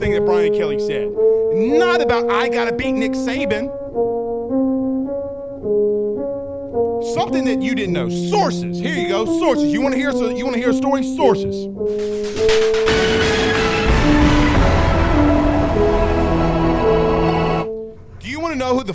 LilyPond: \new Staff \with { instrumentName = "tuba" } { \time 4/4 \tempo 4 = 107 gis2 a4 ais4~ | ais4 c'4 cis'4 ais4 | c'4 cis'4 gis4 cis'4 | ais4 c'4 f2 |
f'8 e'8 d'8 c'8 b4 c'4 | g4 gis4 a2~ | a4 d'4 cis'4 d'4 | gis4 e4 a2 | }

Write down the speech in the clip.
thing that Brian Kelly said. Not about, I got to beat Nick Saban. Something that you didn't know. Sources. Here you go. Sources. You want to hear so you want to hear a story? Sources. Do you want to know who the